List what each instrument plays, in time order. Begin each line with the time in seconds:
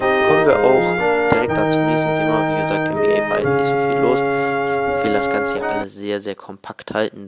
0.00 tuba C4, trombone D#4, horn G4, trumpet D#5
0.27 tuba A#3
0.48 tuba G#3, horn C5, trumpet F5
0.74 tuba F3, horn G#4
0.96 tuba A#3, trombone D4, horn A#4
1.47 tuba D#3, trombone D#4, trumpet G5
2.93 tuba G#3, horn G#4, trumpet D#5
3.40 tuba C#3, trombone C#4, trumpet F5
4.87 tuba C#4
5.60 trombone D#4, trumpet F#5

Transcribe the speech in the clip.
Kommen wir auch direkt dann zum nächsten Thema. Wie gesagt, NBA war jetzt nicht so viel los. Ich will das Ganze ja alles sehr, sehr kompakt halten.